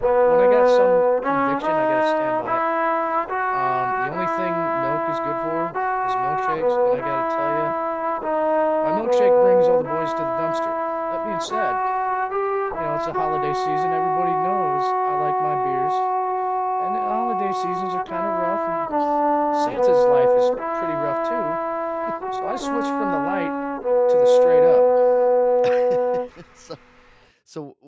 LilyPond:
\new Staff \with { instrumentName = "trombone" } { \time 4/4 \tempo 4 = 73 b4. cis'8 dis'4 e'4 | fis'4 e'2 fis'4 | b8 e'4. dis'4 b4 | e'2 fis'4 g'8 e'8 |
fis'1~ | fis'2 e'4 d'4 | b4 e'2 fis'8 cis'8~ | cis'4 b2. | }